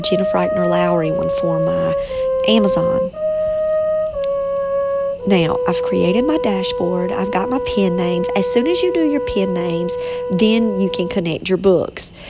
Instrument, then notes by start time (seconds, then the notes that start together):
horn
0.00 D#5
1.03 C#5
2.07 C5
3.13 D#5
4.13 C#5
5.18 B4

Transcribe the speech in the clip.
Jennifer Eichner Lowry one for my Amazon. Now, I've created my dashboard. I've got my pen names. As soon as you do your pen names, then you can connect your books.